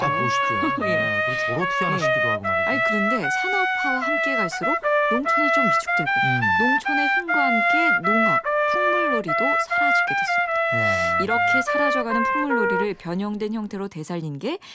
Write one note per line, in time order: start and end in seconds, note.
0.00 0.80 C#5
0.80 1.59 D#5
1.59 2.00 C#5
2.00 2.41 D#5
2.43 3.22 E5
3.22 4.00 F#5
4.00 4.51 E5
4.51 4.61 F#5
4.61 4.82 E5
4.83 5.23 D5
5.24 5.85 E5
5.86 6.05 F5
6.05 6.41 G5
6.41 6.81 A5
6.84 7.24 G5
7.27 8.03 F5
8.03 8.43 E5
8.44 9.25 D5
9.27 9.67 E5
9.69 10.07 F5
10.07 10.27 G5
10.27 10.47 F5
10.47 11.27 E5
11.28 11.66 F5
11.66 12.06 D5
12.09 12.49 C5
12.49 12.89 A#4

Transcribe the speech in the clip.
아, 멋있죠. 예. 네. 그리고 저걸 어떻게 하나 예. 싶기도 하고 말이죠. 아니 그런데 산업화와 함께 갈수록 농촌이 좀 위축되고 음. 농촌의 흥과 함께 농악, 풍물놀이도 사라지게 됐습니다. 예. 이렇게 사라져가는 풍물놀이를 변형된 형태로 되살린 게